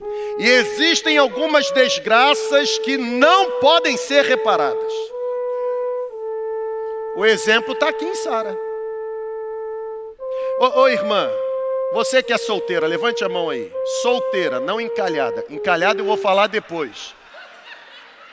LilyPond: \new Staff \with { instrumentName = "horn" } { \time 4/4 \tempo 4 = 118 gis'2 a'8 b'8 cis''4 | a'2 b'2 | a'2 b'2 | a'1~ |
a'1 | c''4 d''4 c''2 | ais'2. c''4~ | c''4 ais'4. gis'8 g'4 | }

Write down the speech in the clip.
E existem algumas desgraças que não podem ser reparadas. O exemplo está aqui em Sara. Ô, ô irmã, você que é solteira, levante a mão aí. Solteira, não encalhada. Encalhada eu vou falar depois.